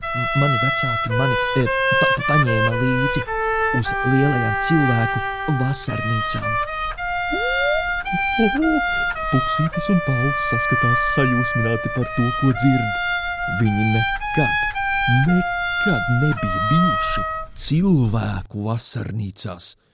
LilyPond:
\new Staff \with { instrumentName = "oboe" } { \time 4/4 \tempo 4 = 110 e''2 b'4 c''4 | d''8 c''8 b'4 a'4 g'4~ | g'2~ g'8. dis''4 d''16~ | d''16 dis''8 f''2 g''4 f''16~ |
f''8. dis''4 d''2~ d''16~ | d''2 dis''4 f''4~ | f''4 g''4 gis''4 g''4 | f''2 dis''2 | }